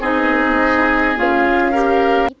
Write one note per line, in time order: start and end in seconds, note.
0.00 1.15 C4
0.00 1.16 D#4
0.00 1.71 G#4
0.00 1.17 D#5
1.16 2.29 C#4
1.16 1.73 F4
1.16 2.29 F5
1.71 2.29 G4
1.71 2.29 A#4